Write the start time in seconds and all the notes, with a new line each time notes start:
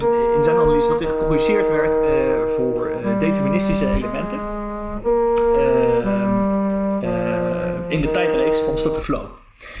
0.00 A#3
1.01 D#3
3.02 G3
4.00 G#3
5.03 A#3
6.02 G3
7.02 F3
8.01 D#3